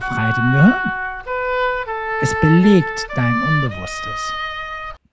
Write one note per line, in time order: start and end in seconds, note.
0.00 1.23 F#4
1.26 1.86 B4
1.86 3.08 A4
3.08 3.69 D5
3.69 4.93 D#5